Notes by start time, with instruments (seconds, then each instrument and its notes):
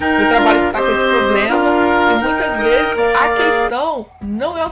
0.00 clarinet D#4, bassoon D#4, oboe A#4, flute G5
0.35 bassoon D4, clarinet F4, flute F5
0.74 bassoon C4, clarinet G4, oboe C5, flute D#5
1.48 bassoon D4, clarinet F4, oboe A#4, flute F5
2.20 clarinet D#4, bassoon D#4, flute G5
2.57 clarinet A#4, oboe D#5
2.95 bassoon A#3, oboe D5, flute F5
3.35 clarinet G#4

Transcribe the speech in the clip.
meu trabalho que tá com esse problema, e muitas vezes a questão não é o